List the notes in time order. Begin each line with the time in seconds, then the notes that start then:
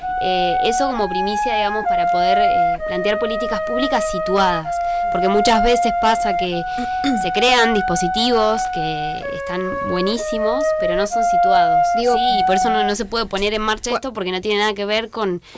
0.00 F#5
0.93 G#5
1.84 F5
2.78 D#5
4.63 F5
6.49 F#5
9.21 C#5
10.15 D#5
11.09 F5
12.01 F#5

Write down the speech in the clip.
Eh, eso como primicia, digamos, para poder eh, plantear políticas públicas situadas, porque muchas veces pasa que se crean dispositivos que están buenísimos, pero no son situados sí, y por eso no, se puede poner en marcha esto porque no tiene nada que ver con,